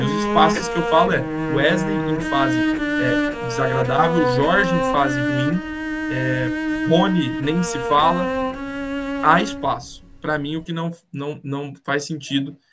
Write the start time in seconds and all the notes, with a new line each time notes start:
0.00 G#3
0.59 A#3
1.10 D#3
2.21 D#4
2.77 D4
3.32 A#3
3.85 B3
4.45 C4
4.98 D4
5.53 D#4
7.43 A#3
8.00 C4
8.54 C#4